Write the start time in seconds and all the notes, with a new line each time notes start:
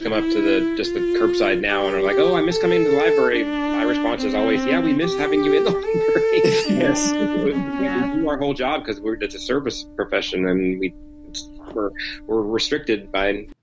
0.00 E4
0.82 F4
1.68 G4
2.50 A4
3.32 D4
4.16 C4
5.00 G4
5.83 A4
6.64 D4
7.52 C#4
8.33 D4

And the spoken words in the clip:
come up to the just the curbside now and are like oh i miss coming to the library my response is always yeah we miss having you in the library. Yes. We, we, we, do our whole job because we're it's a service profession and we we're we're restricted by